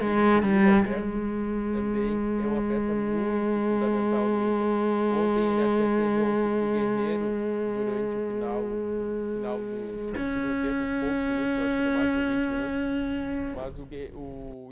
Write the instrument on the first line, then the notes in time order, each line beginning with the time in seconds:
cello
0.00 G#3
0.42 G3
0.85 G#3
10.16 C#4